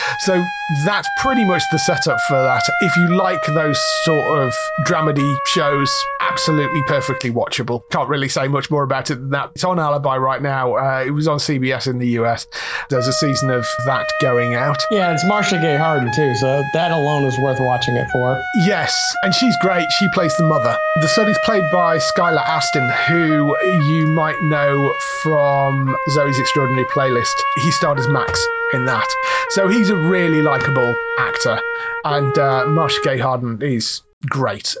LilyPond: \new Staff \with { instrumentName = "trumpet" } { \time 4/4 \tempo 4 = 58 gis''4 g''4 f''4 dis''4~ | dis''4 cis''4 c''4 ais'4~ | ais'1~ | ais'8 dis''2 f''8 fis''8 gis''8~ |
gis''4. fis''4 f''4 dis''8~ | dis''4. f''4 dis''8 cis''4~ | cis''4 c''4 cis''4 ais'4 | c''8 ais'2~ ais'8 gis'4 | }